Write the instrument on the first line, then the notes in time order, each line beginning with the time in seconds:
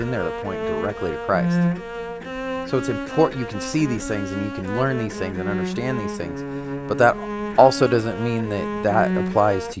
cello
0.01 A#3
0.45 A3
0.90 A#3
1.33 F3
1.76 A#3
2.24 C4
2.68 C#4
3.09 C4
3.33 A#3
3.53 C4
3.79 G#3
3.99 C#4
4.64 B3
4.87 A3
5.12 G#3
5.36 F#3
5.75 G#3
6.22 C#3
7.11 G#3
7.56 C#4
7.99 A#3
8.43 G#3
8.89 F#3
9.32 A#3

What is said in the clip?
in there that point directly to Christ. So it's important you can see these things and you can learn these things and understand these things, but that also doesn't mean that that applies to